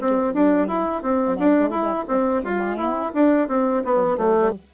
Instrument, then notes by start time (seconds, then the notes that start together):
bassoon
0.00 C4
0.33 D4
0.67 E4
1.02 C4
1.39 D4
1.70 E4
2.07 C4
2.44 F4
2.77 E4
3.14 D4
3.48 C4
3.84 B3
4.17 A3